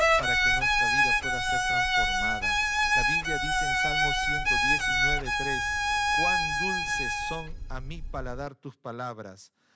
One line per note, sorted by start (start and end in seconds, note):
0.00 0.20 E5
0.23 0.60 F#5
0.60 1.21 G#5
1.22 2.41 F#5
2.41 3.22 G#5
3.24 4.45 F#5
4.45 4.79 G#5
4.79 5.19 F#5
5.25 7.47 G#5